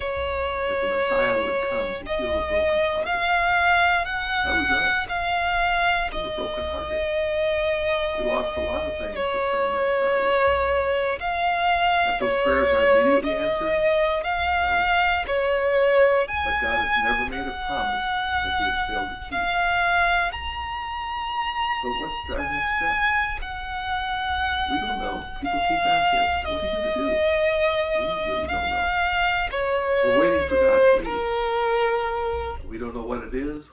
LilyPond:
\new Staff \with { instrumentName = "violin" } { \time 4/4 \tempo 4 = 59 cis''2 dis''4 f''4 | fis''4 f''4 dis''2~ | dis''4 cis''2 f''4 | cis''4 dis''4 f''4 cis''4 |
gis''4 fis''2 f''4 | ais''2 gis''4 fis''4~ | fis''4 f''4 dis''2 | f''4 cis''4 c''8 ais'4. | }